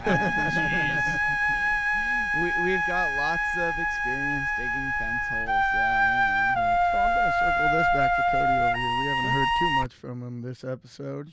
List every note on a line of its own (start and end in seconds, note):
0.03 5.46 G#5
5.46 6.55 G5
6.55 8.73 F5
8.74 9.83 A#5